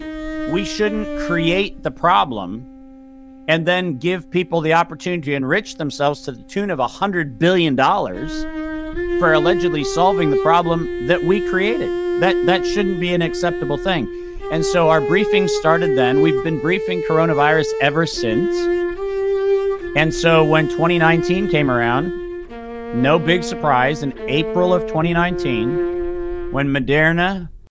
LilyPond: \new Staff \with { instrumentName = "viola" } { \time 4/4 \tempo 4 = 72 dis'4 d'4 c'2~ | c'1~ | c'4.~ c'16 dis'4 f'4 g'16~ | g'8. f'2.~ f'16~ |
f'4~ f'16 g'8 gis'4 g'4 a'16~ | a'4.~ a'16 f'4 g'4 f'16~ | f'2. ais4~ | ais4 a4 f2 | }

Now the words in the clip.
We shouldn't create the problem and then give people the opportunity to enrich themselves to the tune of a $100 billion for allegedly solving the problem that we created. That, that shouldn't be an acceptable thing. And so our briefing started then. We've been briefing coronavirus ever since. And so when 2019 came around, no big surprise, in April of 2019, when Moderna